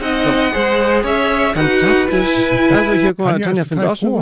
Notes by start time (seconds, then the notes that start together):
0.00 C4 D#4 D#5 F#5
0.51 G#3 G#4 C5
1.02 C#4 C#5 E5
1.55 D#4 F#4 B4 F#5
2.07 E4 G#5